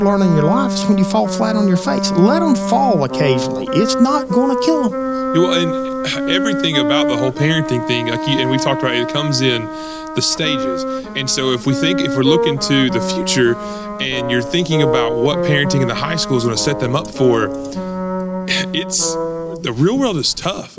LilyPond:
\new Staff \with { instrumentName = "bassoon" } { \time 4/4 \tempo 4 = 98 g2 fis4 g4~ | g4 c4 c'4 b4 | c'2 cis'4 d'4 | dis'1~ |
dis'4 c'4 gis4 cis'4 | ais8 gis8 fis4 gis4 cis4 | dis4 f8 fis8 gis4 gis,4 | cis4 fis2 e4 | }